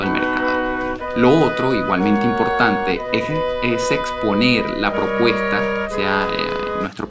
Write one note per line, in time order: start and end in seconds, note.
0.00 0.98 B2
0.00 0.99 D#4
0.00 0.98 F#4
0.00 0.95 B4
0.98 1.97 B3
0.98 4.91 F#4
0.98 1.95 B4
0.98 1.97 D#5
1.95 2.96 A#3
1.95 2.93 C#5
1.95 2.95 F#5
2.93 4.89 B3
2.93 4.90 B4
2.93 6.86 D#5
4.89 5.88 G3
4.89 5.89 A#4
4.89 5.90 C#5
5.90 6.86 G#3
5.90 6.86 G#4
5.90 6.86 B4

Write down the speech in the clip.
al mercado. Lo otro, igualmente importante, es, es exponer la propuesta, sea eh, nuestro